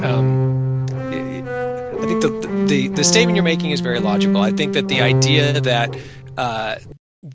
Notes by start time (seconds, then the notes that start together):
0.00 C3
0.97 C4
1.44 B3
1.97 A3
2.47 G3
2.95 F3
3.95 G3
4.93 C3